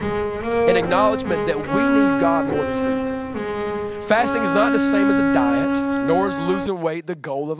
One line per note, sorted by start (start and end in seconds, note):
0.00 0.42 G#3
0.42 0.84 A#3
0.84 1.25 C4
1.25 1.66 G#3
1.66 2.49 C#4
2.52 3.34 C4
3.34 4.17 G#3
4.17 6.67 C#4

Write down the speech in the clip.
an acknowledgement that we need God more than food." Fasting is not the same as a diet, nor is losing weight the goal of